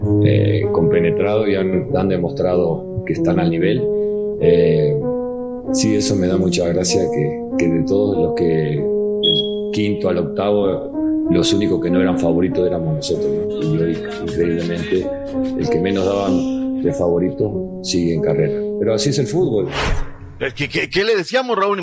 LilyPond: \new Staff \with { instrumentName = "tuba" } { \time 4/4 \tempo 4 = 96 gis,4 gis4. fis8 cis4 | fis4 e4 gis4 a4 | b4 c'4 f4 ais4 | c'4 ais4 gis2~ |
gis4 cis'8 dis'8 e'4 c'4 | cis'4 gis2. | cis'8 c'8 ais4 c'4 cis'4 | fis4 gis2 cis4 | }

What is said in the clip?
eh, compenetrado y han, han demostrado que están al nivel. Eh, sí, eso me da mucha gracia que, que de todos los que del quinto al octavo los únicos que no eran favoritos éramos nosotros, ¿no? Y hoy, increíblemente, el que menos daban de favorito sigue en carrera. Pero así es el fútbol. Eh, ¿Qué, qué, qué le decíamos, Raúl?